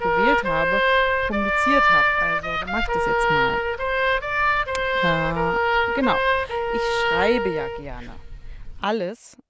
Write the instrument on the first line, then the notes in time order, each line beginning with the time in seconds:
oboe
0.00 A#4
0.43 C5
1.31 D5
2.42 D#5
2.66 F5
2.88 A#4
3.78 C5
4.20 D5
4.66 C5
5.35 A#4
6.01 C5
6.49 A#4